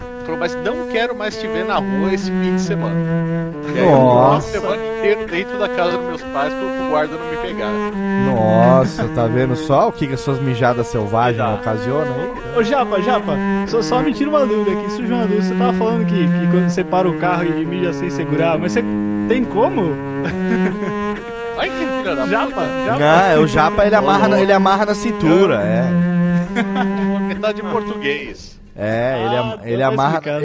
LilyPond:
\new Staff \with { instrumentName = "cello" } { \time 4/4 \tempo 4 = 68 b4. a8 g8 fis8 e4 | d4 a4 b4 c'4 | ais8 gis8 g8 f8 dis4 ais4~ | ais4 b4 ais8 gis8 g8 dis8 |
gis4 fis4 f4 dis4 | cis4 gis,4 cis4 fis8 gis8 | ais8 c'8 cis'8 c'8 ais8 gis8 g4 | gis4 f4 g4 gis4 | }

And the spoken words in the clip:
Ele falou: Mas não quero mais te ver na rua esse fim de semana. E aí eu fiquei uma Nossa. semana inteira dentro da casa dos meus pais pro, pro guarda não me pegar. Nossa, tá vendo só o que, que as suas mijadas selvagens ocasionam aí? Tá Ô, Japa, Japa, só, só me tira uma dúvida aqui, surgiu uma dúvida. Você tava falando que, que quando você para o carro e mija sem segurar, mas você tem como? Ai, que filha da Japa, puta. Japa. Não, é, o japa ele amarra, na, ele amarra na cintura, é. Eu metade português. É, ele, Ah, am- ele, tá amarra, explicado.